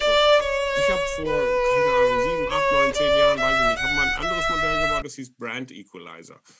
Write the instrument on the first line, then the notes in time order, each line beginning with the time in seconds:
violin
0.00 D5
0.40 C#5
1.25 B4
2.50 C#5
2.95 D5
3.37 E5
3.76 F#5
4.22 E5